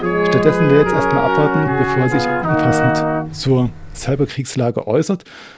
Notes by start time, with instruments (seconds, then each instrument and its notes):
0.00 tuba F3, saxophone G#3, trumpet G#4, oboe C#5
0.45 oboe B4
0.84 tuba F#3, saxophone C#4, oboe A#4
1.26 trumpet F#4
1.65 tuba C#3, oboe G#4
2.07 saxophone B3, trumpet F4
2.44 tuba D#3, saxophone A#3, trumpet D#4, oboe F#4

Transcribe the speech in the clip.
Stattdessen will er jetzt erstmal abwarten, bevor er sich umfassend zur Cyberkriegslage äußert